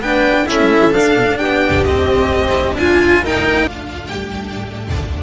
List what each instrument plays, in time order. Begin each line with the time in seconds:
0.00 double bass B3, cello D4, viola B4, violin G5
0.46 double bass C#4, cello E4, viola A4, violin E5
0.92 cello D4, double bass D4, violin F5
1.37 double bass B3, viola G4, violin G5
1.83 cello C4, double bass C4, violin D#5
2.74 double bass D4, viola F4, cello F4, violin G#5
3.22 double bass D#4, cello D#4, viola A#4, violin G5